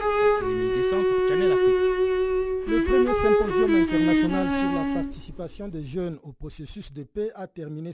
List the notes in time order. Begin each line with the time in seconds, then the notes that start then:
0.00 G#4
0.41 F#4
2.67 E4
2.86 F#4
3.06 G#4
3.49 F#4
3.68 E4
3.88 D#4
4.29 C#4